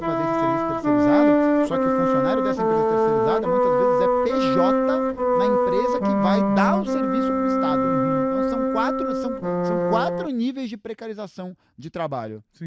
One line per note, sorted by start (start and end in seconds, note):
0.00 0.83 E4
0.83 1.68 D4
1.70 2.56 C4
2.56 3.42 A3
3.42 4.28 B3
4.28 5.14 C4
5.16 6.00 B3
6.00 6.83 G3
6.83 9.41 C4
9.41 10.26 F3